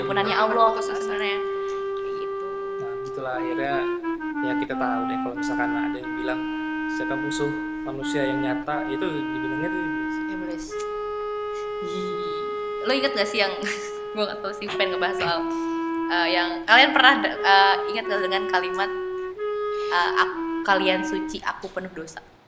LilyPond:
\new Staff \with { instrumentName = "clarinet" } { \time 4/4 \tempo 4 = 90 g'1~ | g'4 e'8 f'8 e'16 dis'16 d'8 c'4 | d'4 dis'2. | d'4 dis'2. |
gis'1~ | gis'2 fis'4 e'4~ | e'4 dis'4 gis'4 fis'4~ | fis'4 gis'4 fis'8 e'8 dis'4 | }